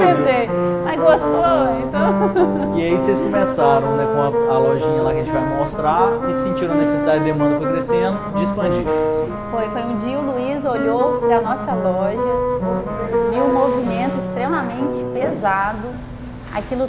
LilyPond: \new Staff \with { instrumentName = "bassoon" } { \time 4/4 \tempo 4 = 126 c'4 f4 e8 d8 c4 | g4 g,4 c4 c'8 ais8 | a4 ais4 dis4 dis'4 | gis8 ais8 c'4 d'4 dis'8 d'8 |
c'8 ais8 gis8 g8 f8 dis4 gis8~ | gis2~ gis8 cis'8 b8 ais8 | gis8 fis4 b4 fis8 gis8 ais8 | b4 fis2 b,4 | }